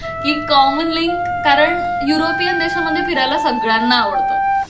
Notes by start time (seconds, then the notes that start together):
0.01 E5
1.05 F5
2.06 G5
3.12 A5
4.13 G5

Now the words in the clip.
की कॉमन लिंक कारण युरोपियन देशामध्ये फिरायला सगळ्यांना आवडतं